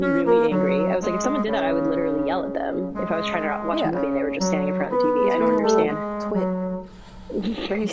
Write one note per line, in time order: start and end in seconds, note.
0.00 0.24 C#4
0.25 0.49 A#3
0.50 0.99 F#3
1.01 1.46 G#3
1.46 2.92 C#3
2.94 3.91 G#3
3.91 4.39 C#3
4.39 4.87 F#3
4.89 5.61 B3
5.61 5.85 A3
5.85 6.33 G#3
6.33 6.82 F#3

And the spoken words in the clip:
me really angry. I was like, if someone did that, I would literally yell at them if I was trying to watch Yeah. a movie and they were just standing in front of the TV. He's I don't understand. twit. But he's